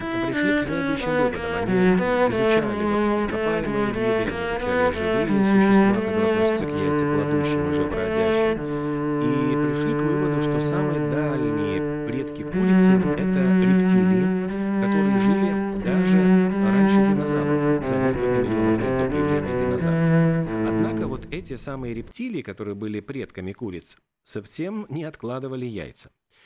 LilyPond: \new Staff \with { instrumentName = "cello" } { \time 4/4 \tempo 4 = 91 e'8 d'8 cis'8 b8 ais8 fis8 b8 a8 | gis4 a8 gis8 a8 ais8 b8 a8 | g4 a4 d2 | a4 d2.~ |
d2. fis8. d16 | fis2 g2 | fis4 g4 d4 c8 b,8 | a,8 c8 d8 b,8 e4 a,4 | }